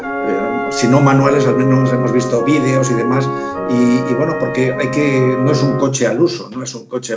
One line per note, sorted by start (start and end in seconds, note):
0.00 1.18 C#4
0.00 1.76 G#4
0.00 1.19 F5
1.19 2.37 G#3
1.19 2.35 C4
1.19 2.37 D#5
1.76 2.35 F#4
2.35 2.94 A#3
2.35 4.70 C#4
2.35 3.52 F4
2.35 3.54 C#5
2.94 3.53 G#3
3.52 4.72 F#3
3.52 4.70 A#4
3.52 5.88 D#5
4.71 5.88 G#3
4.71 5.88 C4
4.71 5.30 G#4
5.30 5.88 F#4